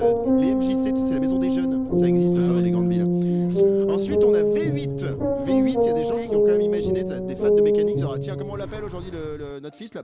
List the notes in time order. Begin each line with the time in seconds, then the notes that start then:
0.00 A#3
0.25 C4
1.90 F3
3.54 G3
4.09 G#3
4.63 C#3
5.19 C#4
5.47 C4
5.74 A#3
6.28 G#3
6.84 F#3
7.39 G#3
7.94 C#3